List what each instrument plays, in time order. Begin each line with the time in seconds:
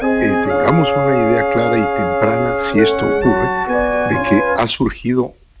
0.00 tuba C4, trombone G#4, horn D#5, trumpet G#5
0.44 tuba C#4, horn C#5, trumpet F5
2.74 tuba A3, trombone C#4, trumpet F#5
3.01 tuba G#3
3.21 tuba F#3, trombone F#4, trumpet A5
3.67 tuba B3, horn D5, trumpet G#5
4.12 tuba C#4, trombone F4, horn C#5
4.36 horn B4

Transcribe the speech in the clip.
eh, tengamos una idea clara y temprana, si esto ocurre, de que ha surgido